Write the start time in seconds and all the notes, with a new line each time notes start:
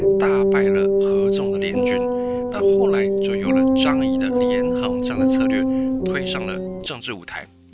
0.00 G3
1.73 B3
2.58 G3
3.44 C4
4.29 B3
5.16 C4
6.00 F#3